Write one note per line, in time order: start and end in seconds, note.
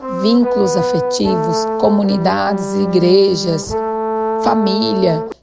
0.00 0.41 C4
0.42 1.22 B3
1.22 2.03 A3
2.03 3.65 G3
3.69 5.31 A3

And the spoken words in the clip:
vínculos afetivos, comunidades, igrejas, família.